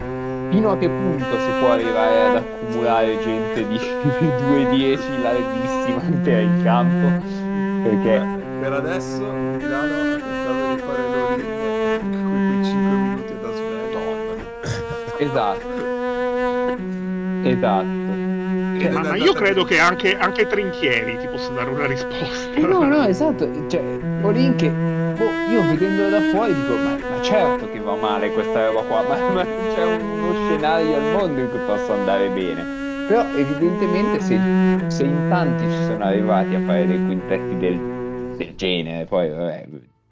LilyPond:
\new Staff \with { instrumentName = "cello" } { \time 4/4 \tempo 4 = 50 c4 c'8 b8 a4 b4 | c'4 f4 g4 c4 | d'8 c'8 b8 a8 g4 a4 | ais4 b4 fis2 |
b2. b,4 | e4 e'8 dis'8 cis'8 b8 a4 | b8 a8 gis8 a8 b4 cis'4 | gis8 fis8 e4 fis4 b,4 | }